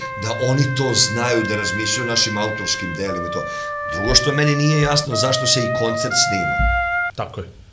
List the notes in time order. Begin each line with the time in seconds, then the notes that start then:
0.00 C5
3.06 D5
5.10 D#5
6.10 F5